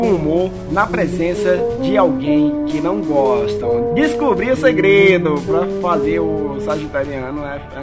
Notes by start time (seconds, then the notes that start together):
0.00 F#3
0.88 F3
1.10 F#3
1.32 G#3
1.56 A#3
1.77 C4
2.25 D4
2.69 D#4
3.15 G#3
3.62 A#3
4.54 D#3
4.96 F3
5.46 G3
5.89 G#3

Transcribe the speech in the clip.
humor na presença de alguém que não gostam. Descobrir o segredo para fazer o Sagitariano é, é